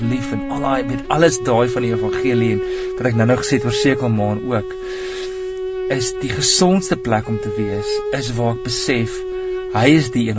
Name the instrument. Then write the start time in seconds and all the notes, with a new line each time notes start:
viola
0.00 C#4
1.03 F#4
3.11 G#4
4.16 F#4
7.22 G#4
8.32 F#4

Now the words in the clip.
lief en al daai weet alles daai van die evangelie en wat ek nou-nou gesê het oor sekelmaan ook is die gesondste plek om te wees is waar ek besef hy is die een